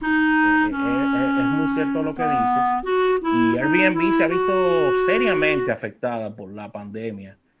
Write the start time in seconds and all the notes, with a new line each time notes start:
0.01 D#4
0.69 C#4
2.17 B3
2.83 F#4
3.21 E4
3.58 D#4
3.92 E4
4.28 F#4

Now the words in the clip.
eh, eh, eh, es muy cierto lo que dices. Y Airbnb se ha visto seriamente afectada por la pandemia